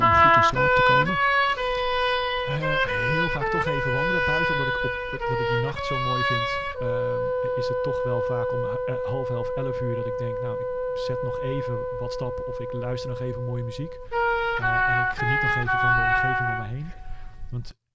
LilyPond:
\new Staff \with { instrumentName = "oboe" } { \time 4/4 \tempo 4 = 115 e'4 b'4 cis''4 b'4~ | b'4 c''8 b'4 a'8 b'4~ | b'2 ais'4 cis''4~ | cis''4 b'2.~ |
b'1~ | b'1~ | b'2. ais'4 | fis'4 gis'4 fis'2 | }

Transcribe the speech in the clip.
om goed in slaap te komen? Eh, heel vaak toch even wandelen buiten, omdat ik, op, dat ik die nacht zo mooi vind. ehm, is het toch wel vaak om half elf, elf uur dat ik denk, nou, ik zet nog even wat stappen of ik luister nog even mooie muziek. En ik geniet nog even van de omgeving om me heen. Want